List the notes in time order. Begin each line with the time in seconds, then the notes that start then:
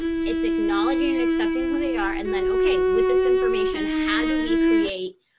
0.00 E4
2.25 F#4
3.73 D#4
4.48 E4